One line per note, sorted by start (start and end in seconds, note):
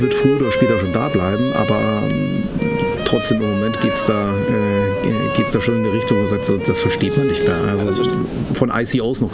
0.00 0.42 G#4
0.42 0.83 C5
0.83 2.53 C#5
2.57 2.97 A#4
2.97 3.39 D#5
3.40 4.25 C#5
4.27 5.10 B4
5.10 5.53 C#5
5.53 6.58 B4
6.58 7.00 A#4
7.02 7.85 G#4
7.85 8.27 F#4